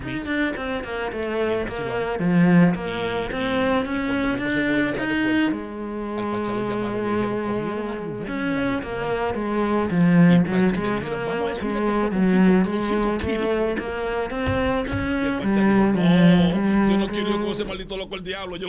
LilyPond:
\new Staff \with { instrumentName = "cello" } { \time 4/4 \tempo 4 = 109 dis'8 d'8 c'8 ais8 a4 ais4 | f4 ais4 c'4 cis'4 | d'4 dis'4 gis2~ | gis2. cis'4 |
ais4 gis4 f4 fis8 gis8 | ais4 gis4 fis4 gis4 | a4 ais4 c'4 cis'4 | g4 f4 g4 gis4 | }